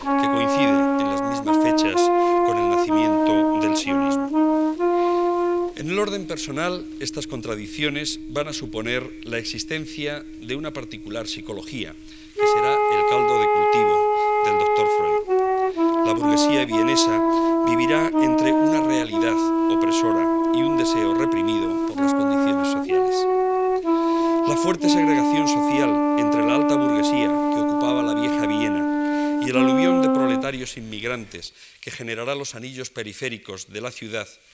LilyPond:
\new Staff \with { instrumentName = "saxophone" } { \time 4/4 \tempo 4 = 63 cis'4. dis'8 f'4 dis'4 | cis'8 dis'8 f'4 dis'2~ | dis'1~ | dis'4 gis'2. |
fis'8 e'8 d'8 e'4. dis'4 | e'2. cis'4 | fis'4 e'4 d'2~ | d'2. c'4 | }